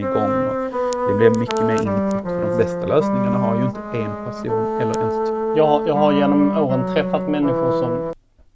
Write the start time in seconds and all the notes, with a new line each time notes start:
0.01 C4
0.71 B3
1.46 A3
1.84 G3
2.24 F3
2.98 G3
3.72 G#3
4.46 A3
5.92 G3
6.67 F#3
7.40 E3